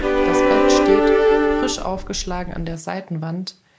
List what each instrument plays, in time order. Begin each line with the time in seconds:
0.00 cello B3, viola D4, violin G4 B4
0.43 cello C4
0.86 cello D4, violin A4